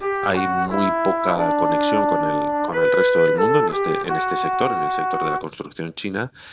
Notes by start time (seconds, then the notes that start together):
0.00 G4
0.36 F#4
0.69 E4
1.37 D4
2.73 B4
3.37 A4
3.72 G4
4.08 F#4